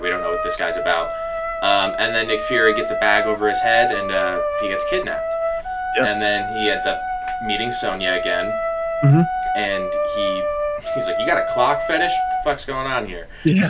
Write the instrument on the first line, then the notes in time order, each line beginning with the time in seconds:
flute
0.00 D#5
0.58 E5
2.26 D#5
2.80 E5
3.38 F#5
3.92 D5
5.06 E5
5.62 F#5
7.98 E5
9.10 F#5
9.68 D5
10.83 E5
11.91 F#5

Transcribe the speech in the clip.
We don't know what this guy's about." Um, and then Nick Fury gets a bag over his head, and uh, he gets kidnapped. Yep. And then he ends up meeting Sonya again, Mhm. and he he's like, "You got a clock fetish? What the fuck's going on here?" Yeah.